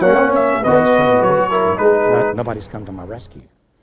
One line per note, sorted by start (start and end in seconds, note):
0.00 0.61 A#3
0.00 0.62 C#4
0.00 0.59 C#5
0.00 0.31 F#5
0.34 0.63 E5
0.62 1.20 B3
0.62 1.50 F#4
0.62 1.50 B4
0.62 1.22 D#5
1.20 1.78 F#3
1.20 1.78 C#5
1.50 1.77 E4
1.50 1.79 A#4
1.77 2.37 G#3
1.77 2.36 D#4
1.77 2.40 G#4
1.77 2.36 B4